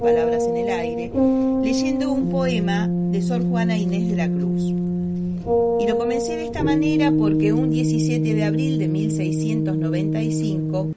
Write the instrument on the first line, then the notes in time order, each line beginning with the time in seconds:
tuba
0.00 A#3
1.14 C4
2.20 F3
5.46 A#3
6.60 D#3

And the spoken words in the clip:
Palabras en el Aire, leyendo un poema de Sor Juana Inés de la Cruz. Y lo comencé de esta manera porque un 17 de abril de 1695